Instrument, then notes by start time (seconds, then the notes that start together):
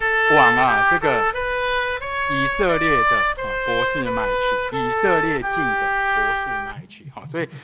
oboe
0.00 A4
0.66 G4
1.01 A4
1.33 B4
2.00 C#5
2.68 D5
3.37 C5
4.04 B4
4.72 A4
5.41 G4